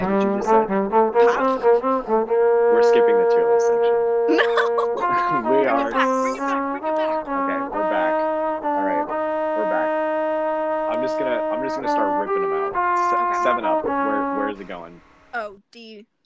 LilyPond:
\new Staff \with { instrumentName = "trombone" } { \time 4/4 \tempo 4 = 132 g4 a8 g8 a8 ais8 c'8 ais8 | c'8 a8 ais2.~ | ais2. f'4 | dis'8 cis'8 c'4 cis'4 dis'4 |
cis'4 dis'2 d'4 | dis'1~ | dis'2 d'4 g'4 | f'2 dis'8 cis'4. | }